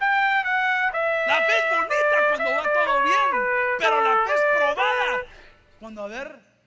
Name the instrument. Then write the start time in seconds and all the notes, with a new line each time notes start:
trumpet
0.00 G5
0.44 F#5
0.93 E5
1.89 D5
2.38 E5
2.63 D5
2.86 C#5
3.32 B4
3.83 A4
4.28 D5
4.77 B4